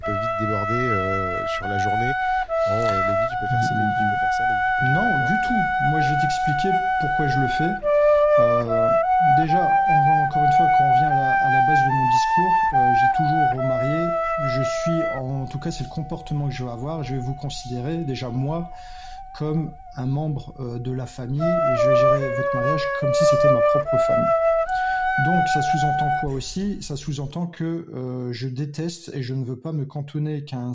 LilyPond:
\new Staff \with { instrumentName = "flute" } { \time 4/4 \tempo 4 = 73 e''2 fis''4 e''4 | fis''1~ | fis''4. d''4 e''8 fis''8 g''8~ | g''8 fis''4 g''4 a''4 g''8 |
fis''8 e''2 fis''4.~ | fis''1~ | fis''2 e''8 d''8 cis''4 | d''4 e''4 fis''2 | }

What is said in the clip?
peut vite déborder euh, sur la journée. Oh, Mehdi, tu peux faire ci, Mehdi, tu peux faire ça, Mehdi, tu peux. Non, du tout. Moi, je vais t'expliquer pourquoi je le fais. Euh, déjà, encore une fois, quand on vient à la, base de mon discours, euh, j'ai toujours au marié, je suis, en, tout cas, c'est le comportement que je vais avoir. Je vais vous considérer déjà moi comme un membre euh, de la famille. je vais gérer votre mariage comme si c'était ma propre famille. Donc, ça sous-entend quoi aussi? Ça sous-entend que euh, je déteste et je ne veux pas me cantonner qu'à un